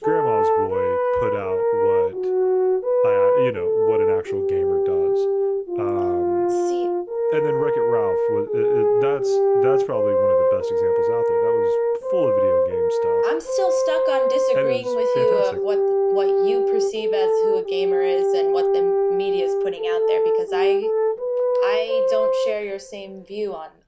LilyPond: \new Staff \with { instrumentName = "horn" } { \time 4/4 \tempo 4 = 85 a'4 b'4 ais'4 fis'4 | b'4 a'4 g'2 | f'2 ais'2 | gis'4 g'4 c''4 ais'4~ |
ais'4 c''4 ais'4 c''4~ | c''4 b'4 g'2 | a'4 g'2. | a'4 g'8 a'8 b'4 c''4 | }